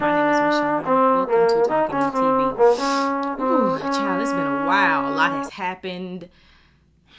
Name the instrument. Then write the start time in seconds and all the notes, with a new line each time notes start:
trombone
0.00 D4
0.85 C4
1.27 A#3
1.68 D#4
1.91 C#4
2.12 C4
2.57 A#3
2.77 C#4
3.38 C4
3.81 C#4